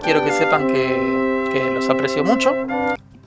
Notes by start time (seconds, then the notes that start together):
0.00 B3 D4 G4 G5
0.29 F5
0.58 C4 E5
2.38 C5
2.68 D4 B4 F5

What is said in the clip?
quiero que sepan que, que los aprecio mucho.